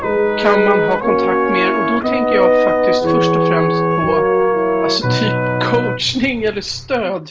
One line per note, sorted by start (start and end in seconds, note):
0.00 1.01 G#3
0.00 1.00 D#4
0.00 1.03 G#4
0.00 1.00 B4
1.00 2.01 A#3
1.00 2.01 C#4
1.00 1.53 F#4
1.00 2.00 C#5
1.53 2.03 E4
2.01 4.01 B3
2.01 3.01 B3
2.01 3.00 D#4
2.01 3.02 D#5
3.00 4.01 E3
3.00 4.00 G#4
3.00 5.01 C#5
4.01 5.03 F#3
4.01 4.99 A#3
4.01 4.51 F#4
4.51 4.99 E4
4.99 6.03 B2
4.99 5.99 F#3
4.99 5.99 D#4
4.99 6.01 B4